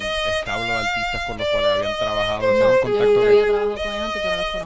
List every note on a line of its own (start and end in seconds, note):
0.00 0.44 D#5
0.45 1.36 F5
1.38 1.82 D5
1.82 2.39 D#5
2.40 2.85 C5
2.85 3.76 G#4
3.76 4.63 D#5